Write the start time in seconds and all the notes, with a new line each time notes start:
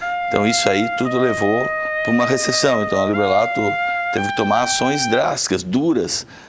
0.00 F5
1.04 D#5
3.12 F5
4.16 G5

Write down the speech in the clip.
Então isso aí tudo levou para uma recessão. Então a Librelato teve que tomar ações drásticas, duras,